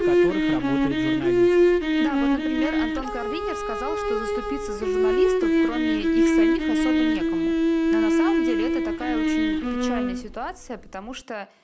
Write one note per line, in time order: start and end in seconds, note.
0.00 0.29 F4
0.29 0.59 D#4
0.60 0.90 C#4
0.90 1.20 D#4
1.22 1.81 F4
1.81 2.10 D#4
2.10 2.37 C#4
2.37 2.97 D#4
3.03 4.81 G#4
4.81 5.41 F#4
5.41 5.71 E4
5.71 6.01 D#4
6.02 6.59 E4
6.59 7.18 D#4
7.18 8.98 E4
9.00 9.60 D#4
9.62 10.22 B3